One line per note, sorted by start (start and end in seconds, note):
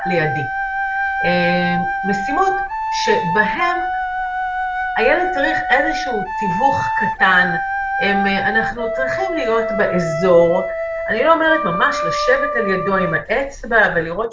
0.00 2.68 G5
2.68 3.56 A5
3.56 6.25 F#5
6.25 7.14 A5
7.17 8.74 G5
8.76 11.45 E5
11.45 13.25 D5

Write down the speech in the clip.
לידי. אה, משימות שבהן הילד צריך איזשהו תיווך קטן, הם, אנחנו צריכים להיות באזור, אני לא אומרת ממש לשבת על ידו עם האצבע ולראות